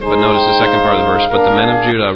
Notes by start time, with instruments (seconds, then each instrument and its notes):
0.00 tuba G#3, saxophone D#4, oboe C5, flute G#5
0.34 flute G5
0.65 flute F5
1.29 tuba A#3, saxophone D4, oboe A#4
1.61 oboe G#4